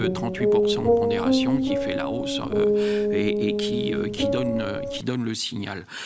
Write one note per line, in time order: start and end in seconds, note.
0.00 0.39 F#3
0.39 0.80 G#3
0.84 1.24 A#3
1.24 1.66 C4
1.66 2.49 C#4
2.49 4.16 G#3
4.18 5.01 C#4